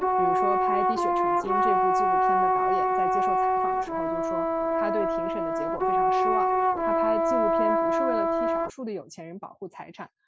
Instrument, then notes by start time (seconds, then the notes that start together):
trombone
0.00 F#4
0.95 F4
1.45 F#4
3.87 E4
5.80 F#4
6.76 E4